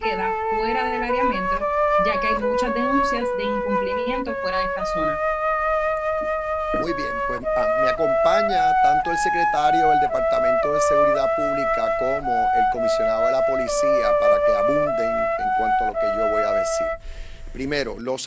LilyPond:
\new Staff \with { instrumentName = "flute" } { \time 4/4 \tempo 4 = 113 a'2 b'8 cis''8 d''4 | cis''8 b'8 cis''4 b'2 | cis''4 dis''2.~ | dis''4 cis''4 dis''4 e''4 |
fis''4 gis''4 fis''4 e''4 | d''4 e''2 fis''4 | e''4.~ e''16 d''2~ d''16 | e''4 fis''4 e''2 | }